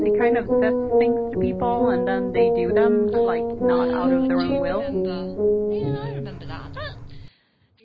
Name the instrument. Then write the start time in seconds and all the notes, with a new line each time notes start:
tuba
0.00 G#3
0.19 A#3
0.48 B3
0.90 A#3
1.35 F#3
1.77 B3
2.35 A#3
2.68 G#3
3.12 A#3
3.61 B3
4.02 C4
4.48 C#4
4.92 F#3
5.36 G#3
5.82 C#3